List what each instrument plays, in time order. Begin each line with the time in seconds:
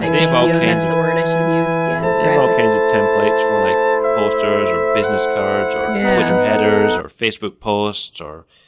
0.00 tuba E3, trombone E4, horn B4, trumpet G#5
2.01 tuba A3, horn C5, trumpet A5
4.03 trumpet E5
5.02 trumpet F#5
6.00 tuba B3, trombone D#4, horn B4
6.51 horn A4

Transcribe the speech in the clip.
kinds. They have all you. kinds That's of the word I should have used. Yeah. They have all kinds of templates for like posters or business cards or Yeah. Twitter headers or Facebook posts or